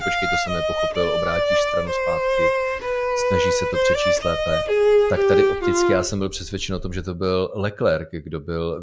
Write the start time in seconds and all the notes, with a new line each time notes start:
0.00 F5
0.46 D#5
0.95 D5
1.86 C5
2.81 B4
3.73 C5
3.95 D5
4.21 D#5
4.67 G#4
5.15 G4
5.61 F4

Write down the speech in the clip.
počkej, to jsem nepochopil, obrátíš stranu zpátky snaží se to přečíst lépe, tak tady opticky já jsem byl přesvědčen o tom, že to byl Leclerc, kdo byl